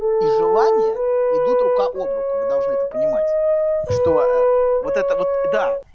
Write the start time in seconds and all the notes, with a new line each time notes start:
0.00 A4
0.95 B4
1.94 C#5
2.91 D#5
3.87 B4
4.83 C#5